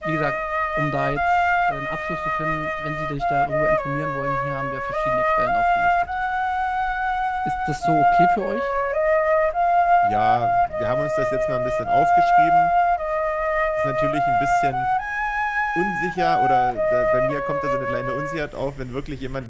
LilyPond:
\new Staff \with { instrumentName = "flute" } { \time 4/4 \tempo 4 = 104 dis''2 f''4 dis''4~ | dis''4. f''8 dis''8 cis''4.~ | cis''8 dis''4 f''4 fis''4.~ | fis''4. f''4 cis''4 dis''8~ |
dis''8 f''4 fis''8 f''8 dis''4.~ | dis''8 f''2 dis''4.~ | dis''8 f''4 fis''8 gis''2 | fis''4 dis''4 cis''2 | }